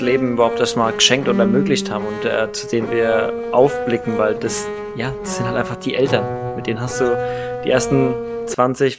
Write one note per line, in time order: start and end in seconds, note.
0.00 0.40 C4
0.40 0.80 A#3
0.81 1.22 G#3
1.24 2.00 G3
2.00 2.81 G#3
2.85 3.65 A#3
3.65 4.03 B3
4.03 4.44 A#3
4.45 5.25 G#3
5.25 6.06 F#3
6.08 6.89 B2
6.90 7.71 B3
7.71 8.52 A#3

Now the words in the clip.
Leben überhaupt erstmal geschenkt und ermöglicht haben und äh, zu denen wir aufblicken, weil das, ja, das sind halt einfach die Eltern. Mit denen hast du die ersten 20,